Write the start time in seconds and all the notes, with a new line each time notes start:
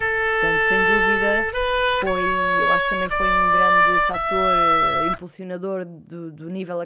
0.00 A4
1.53 B4
2.05 C#5
3.09 D5
4.12 E5